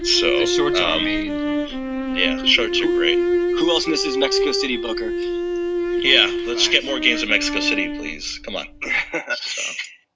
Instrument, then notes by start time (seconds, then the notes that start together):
viola
0.00 F4
0.87 D#4
1.26 D4
1.70 C4
2.56 F4
3.83 G4
4.73 F4
6.84 D#4
7.27 D4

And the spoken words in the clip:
So The shorts are um, amazing. Yeah, the shorts are great. Who else misses Mexico City Booker? Yeah, let's Facts. get more games in Mexico City, please. Come on. So,